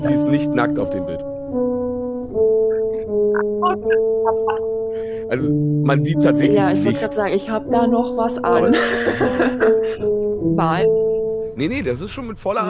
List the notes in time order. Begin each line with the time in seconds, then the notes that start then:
0.00 D4
0.78 C#4
1.51 B3
2.32 A3
3.07 G#3
3.82 A3
5.38 D3
6.13 D4
6.89 C#4
7.68 B3
8.43 A#3
9.21 B3
9.58 A3
9.99 G#3
10.41 E3
10.76 A3